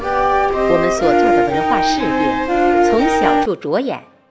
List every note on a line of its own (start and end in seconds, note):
0.00 0.50 B3
0.00 1.00 G4
0.00 0.49 D5
0.00 0.51 G5
0.50 0.99 C4
0.50 0.96 C5
0.50 0.99 D#5
0.96 1.49 D4
0.96 1.94 A#4
0.96 1.48 F5
1.02 1.49 F4
1.48 2.47 D#4
1.48 1.99 D#4
1.48 1.97 G5
1.97 2.48 C4
1.97 2.72 C5
1.97 2.46 G#5
2.46 2.96 D4
2.46 2.96 F4
2.46 2.95 F5
2.72 3.46 A#4
2.96 3.46 D#4
2.96 3.21 D#4
2.96 3.46 G5
3.21 3.45 D4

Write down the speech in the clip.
我们所做的文化事业，从小处着眼，